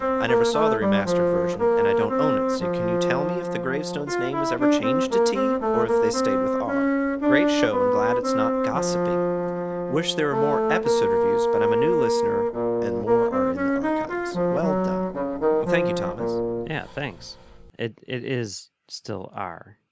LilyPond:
\new Staff \with { instrumentName = "bassoon" } { \time 4/4 \tempo 4 = 115 c'8 ais8 a8 g8 f4 ais4 | c'4 f2~ f8. f'16~ | f'16 e'8 d'8 c'8 ais8 c'8 a8 ais8 c'16~ | c'8. cis'4 d'4 b4 c'16~ |
c'8. f2. a16~ | a8. ais2.~ ais16 | ais,4 ais8 c'8 cis'8 dis'8 f'8 f8 | fis4 cis8 dis8 f4 ais,4 | }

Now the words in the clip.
I never saw the remastered version, and I don't own it, so can you tell me if the gravestone's name was ever changed to T, or if they stayed with R? Great show, and glad it's not gossipy. Wish there were more episode reviews, but I'm a new listener, and more are in the archives. Well done. Well, thank you, Thomas. Yeah, thanks. It it is still R.